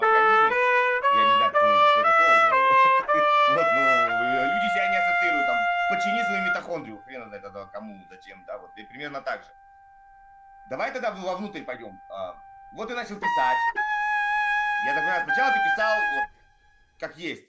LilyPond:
\new Staff \with { instrumentName = "trumpet" } { \time 4/4 \tempo 4 = 118 a'4 b'4 cis''4 d''4 | e''4 c''4 d''4 e''4 | f''1~ | f''4 g''2.~ |
g''1~ | g''1~ | g''2 ais''4 gis''4~ | gis''2 g''4 gis''4 | }